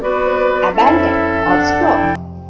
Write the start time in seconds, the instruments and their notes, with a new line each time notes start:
0.00 bassoon B3, clarinet F#4, oboe B4, flute D5
0.72 bassoon C#4, clarinet E4, oboe A4, flute E5
1.44 clarinet D4, bassoon D4, flute F#5
1.81 clarinet E4, flute G5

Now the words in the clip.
abandon, or stop.